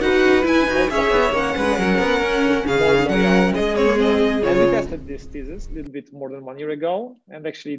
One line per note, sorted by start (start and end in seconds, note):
0.00 0.45 D#4
0.00 0.43 F#4
0.00 0.91 B4
0.00 0.44 F#5
0.43 0.65 E4
0.43 0.67 E4
0.43 0.89 G#5
0.67 0.89 D#4
0.67 0.89 F#4
0.89 1.10 C#4
0.89 1.33 G#4
0.89 1.56 C#5
0.89 1.33 E5
1.10 1.32 B3
1.32 1.54 A#3
1.32 3.75 C#4
1.32 2.66 F#5
1.56 1.78 G#3
1.56 1.78 B4
1.78 1.98 F#3
1.78 2.66 A#4
1.98 2.20 B3
2.20 2.64 C#4
2.66 3.08 C#3
2.66 3.10 G#4
2.66 3.08 F5
3.08 3.52 F#3
3.08 3.53 A#4
3.08 3.52 F#5
3.53 4.42 G#3
3.53 4.86 G#4
3.53 3.76 D#5
3.75 3.86 C4
3.75 3.98 C#5
3.86 3.95 A#3
3.95 4.39 C4
3.95 4.43 D#5
4.42 4.86 C#3
4.42 4.86 F4
4.42 4.87 C#5